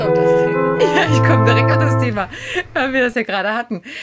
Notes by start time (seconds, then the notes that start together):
0.00 E3 B3 G#4 B4
0.51 C4
0.79 D4
1.04 A2 C4 E4 A4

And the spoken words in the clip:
auf das Thema. Ja, ich komme direkt auf das Thema, weil wir das ja gerade hatten.